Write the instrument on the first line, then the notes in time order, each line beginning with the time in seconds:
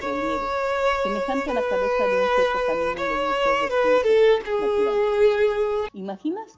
violin
0.00 C#5
1.47 B4
2.97 C#5
3.69 B4
4.03 A4
4.45 G#4